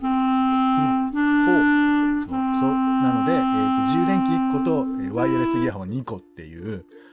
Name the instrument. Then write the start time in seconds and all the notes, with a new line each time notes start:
clarinet
0.00 C4
1.11 D4
2.29 C4
5.13 E4